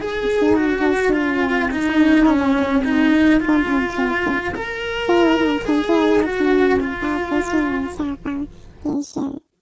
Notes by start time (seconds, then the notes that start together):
0.00 G#4
0.56 F#4
1.12 F4
1.70 D#4
2.25 C#4
2.84 D#4
3.40 F4
4.54 A#4
5.65 G#4
6.23 F#4
6.80 F4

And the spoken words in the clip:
我希望会是由上来二楼的你们共同决定。所以，我想诚挚的邀请你们到资讯栏下方点选